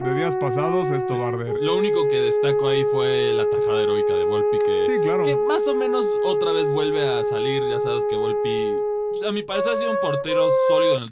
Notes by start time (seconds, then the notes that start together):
0.00 F#4
1.46 G#4
9.50 C#5
10.27 C5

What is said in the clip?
de días pasados, esto va a arder. Lo único que destaco ahí fue la tajada heroica de Volpi, que, Sí, claro. que más o menos otra vez vuelve a salir. Ya sabes que Volpi, pues, a mi parecer, ha sido un portero sólido en el